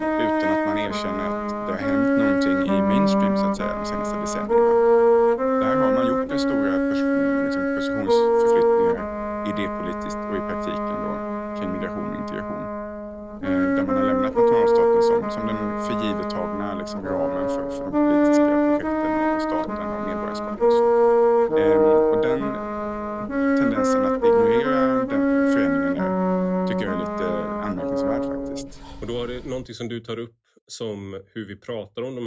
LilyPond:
\new Staff \with { instrumentName = "bassoon" } { \time 4/4 \tempo 4 = 67 dis'4 gis4 cis'4 g4 | gis4 ais4 c'4 cis'4~ | cis'4 ais4 gis2~ | gis2. cis'8 c'8 |
ais4 gis2 cis4 | d'4 dis'4 gis4 ais4 | dis4 gis4 cis'8 c'8 ais8 c'8 | cis'4 fis4 gis4 cis4 | }